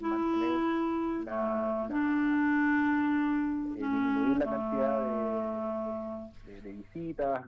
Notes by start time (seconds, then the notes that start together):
0.00 E4
1.26 A3
1.89 D4
3.78 C#4
4.41 A3